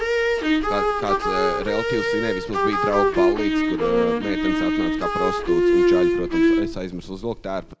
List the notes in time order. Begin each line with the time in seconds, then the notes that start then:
0.00 A#4
0.41 D#4
0.62 G#4
1.08 G4
1.21 G#4
1.66 A#4
2.53 G4
2.72 G#4
2.92 G4
3.14 F4
3.36 D#4
3.79 A#3
4.21 D#4
5.00 G#4
5.46 F4
6.30 E4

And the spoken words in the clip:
Kā, kāds uh, relatīvs svinēja, vismaz bija draugu ballīts, kur uh, meitenes atnāca kā prostitūts un čaļi, protams, es aizmirsu uzvilkt tērpu.